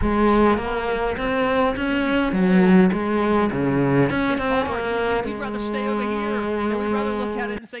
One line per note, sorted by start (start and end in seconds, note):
0.01 0.58 G#3
0.58 1.16 A#3
1.17 1.75 C4
1.76 2.32 C#4
2.32 2.90 F#3
2.92 3.50 G#3
3.51 4.09 C#3
4.09 4.37 C#4
4.37 4.66 C4
4.66 5.24 A#3
5.24 7.57 G#3